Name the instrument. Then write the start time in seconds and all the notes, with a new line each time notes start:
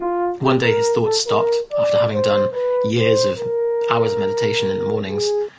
horn
0.00 F4
0.42 G4
0.61 A#4
1.04 A4
1.25 A#4
1.70 D5
2.12 C5
2.51 B4
2.96 C5
3.36 A#4
5.07 G#4